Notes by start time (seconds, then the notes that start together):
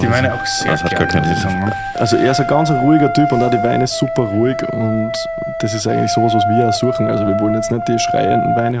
0.00 G5
1.94 F5
3.89 E5
5.83 F5
6.75 E5
7.75 F5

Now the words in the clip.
die Weine auch sehr das hat gar keinen Sinn. Also er ist ein ganz ruhiger Typ und auch die Weine super ruhig und das ist eigentlich sowas, was wir auch suchen. Also wir wollen jetzt nicht die schreienden Weine